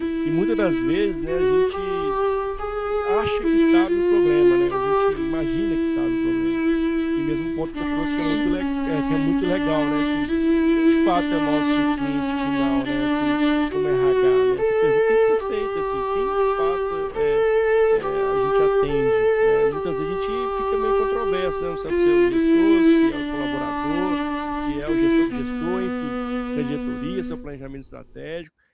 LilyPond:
\new Staff \with { instrumentName = "viola" } { \time 4/4 \tempo 4 = 70 e'4. fis'8 g'4 gis'4 | e'8 f'4 g'8 e'2~ | e'4 d'4 cis'4 d'4 | e'4 d'4 cis'4 d'4 |
fis'4 a'4 g'2 | a'4 g'4 a'4 g'4~ | g'4. f'8 e'4 d'4~ | d'4 e'8 b2~ b8 | }